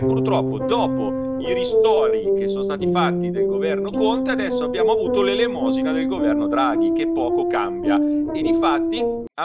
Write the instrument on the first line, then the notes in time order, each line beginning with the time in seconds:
tuba
0.00 C3
0.59 C4
1.43 B3
1.69 A3
2.23 G3
2.80 F3
3.34 G3
3.93 C4
4.48 B3
4.76 A3
5.05 B3
5.59 C4
6.17 D4
6.73 E4
7.27 F4
7.83 D4
8.28 D#4
8.44 E4
8.97 A#3